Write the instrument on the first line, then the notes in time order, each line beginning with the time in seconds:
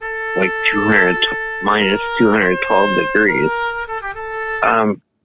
oboe
0.00 A4
1.79 A#4
2.40 C5
3.27 A#4
3.87 A4
4.01 G4
4.14 A4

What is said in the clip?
like 200 minus 212 degrees. Um,